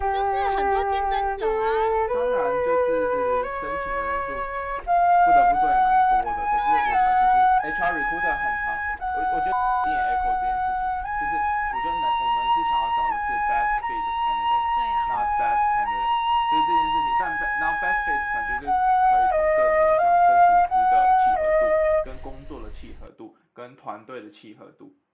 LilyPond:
\new Staff \with { instrumentName = "flute" } { \time 4/4 \tempo 4 = 87 g'2 a'4 b'4~ | b'4 cis''2 f''4 | fis''4 gis''4 fis''4 gis''4~ | gis''4 fis''2. |
gis''4 ais''2 gis''4 | ais''2 gis''4 ais''4~ | ais''4 gis''2 fis''4 | dis''4 f''4 fis''4 dis''4 | }